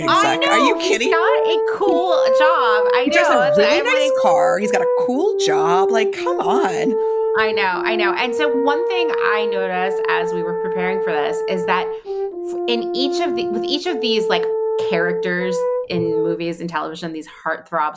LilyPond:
\new Staff \with { instrumentName = "horn" } { \time 4/4 \tempo 4 = 117 e'2 a'4. b'8 | c''4 b'4 d''4. c''8~ | c''4 b'4 g'2 | f'8 g'8 a'2 f'4 |
ais'2. a'4~ | a'2.~ a'8 g'8 | f'2. a'4~ | a'2 b'4 a'4 | }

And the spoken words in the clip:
exec. Are you kidding? He's got a cool job. I he know. drives a really I'm nice like- car. He's got a cool job. Like, come on. I know, I know. And so one thing I noticed as we were preparing for this is that in each of the with each of these like characters in movies and television, these heartthrob